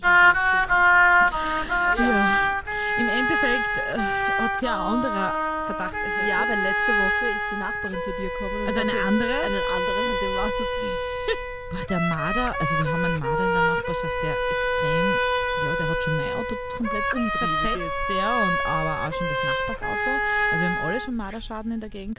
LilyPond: \new Staff \with { instrumentName = "oboe" } { \time 4/4 \tempo 4 = 91 f'8 fis'8 f'4 dis'8 f'8 g'4 | gis'2 g'4 dis'4~ | dis'4 gis'2. | b'1~ |
b'2 e''8 dis''8 cis''8 b'8 | ais'4 b'2.~ | b'4. cis''8 dis''4 cis''4~ | cis''4 c''4 gis'2 | }